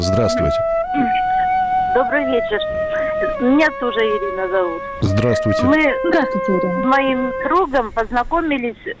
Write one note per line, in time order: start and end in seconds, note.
0.00 0.83 E5
0.83 2.08 F#5
2.08 2.50 E5
2.51 3.34 D#5
3.34 5.03 C#5
5.05 5.89 D#5
5.89 7.58 C5